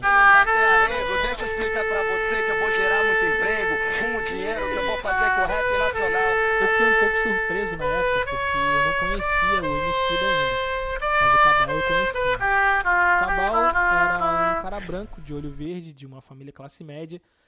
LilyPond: \new Staff \with { instrumentName = "oboe" } { \time 4/4 \tempo 4 = 131 g'4 a'4 b'4 a'4~ | a'1~ | a'2 b'4 fis'4 | b'4 a'2.~ |
a'4 b'4 cis''2 | d''4 c''2. | d''4. c''4 b'8 g'4 | f'4 g'8 e'8 f'4 e'4 | }